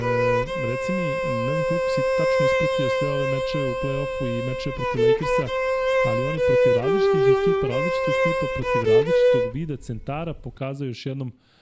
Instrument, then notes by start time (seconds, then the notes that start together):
violin
0.00 B4
0.46 C5
4.77 B4
4.96 A4
5.21 B4
5.47 C5
6.37 B4
6.82 G4
7.70 C5
8.62 B4
8.84 A4
9.06 B4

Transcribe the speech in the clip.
reci mi, ne znam koliko si tačno ispratio sve ove mečeve u play-offu i mečeve protiv Lakersa, ali on je protiv različitih ekipa, različitog tipa, protiv različitog vida centara pokazao još jednom